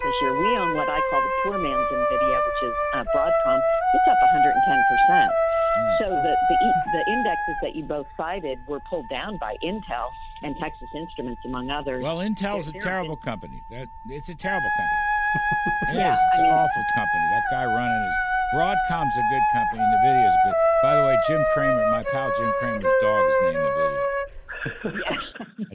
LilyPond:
\new Staff \with { instrumentName = "flute" } { \time 4/4 \tempo 4 = 79 b'4 c''4 d''2 | e''4 fis''4 g''4 e''4 | fis''4 gis''4 a''2~ | a''1~ |
a''2. gis''4~ | gis''4 fis''4 gis''4 fis''4~ | fis''4 gis''4 fis''4 e''4 | dis''4 cis''4 c''4 cis''4 | }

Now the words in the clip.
this year. We own what I call the poor man's NVIDIA, which is uh, Broadcom. It's up 110 percent. So the the the indexes that you both cited were pulled down by Intel and Texas Instruments, among others. Well, Intel's a They're- terrible company. That it's a terrible company. It is. Yeah, It's I an mean- awful company. That guy running is Broadcom's a good company. Nvidia is good. By the way, Jim Cramer, my pal Jim Cramer's dog is named Nvidia. I